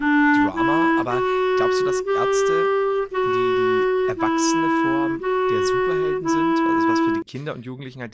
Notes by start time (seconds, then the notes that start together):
0.00 D4
0.53 E4
1.07 F#4
2.04 G4
3.11 F#4
4.15 E4
5.19 F#4
6.21 E4